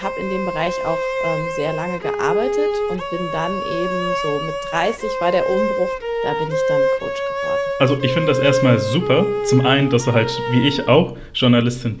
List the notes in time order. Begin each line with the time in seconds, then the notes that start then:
0.00 C5
2.01 G#4
2.98 C#5
4.99 C5
6.00 A#4
6.49 C5
7.00 C#5
7.99 C5
8.98 G#4
9.98 A#4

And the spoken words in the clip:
habe in dem Bereich auch ähm, sehr lange gearbeitet und bin dann eben so mit 30 war der Umbruch da bin ich dann Coach geworden. Also ich finde das erstmal super. Zum einen, dass du halt, wie ich auch, Journalistin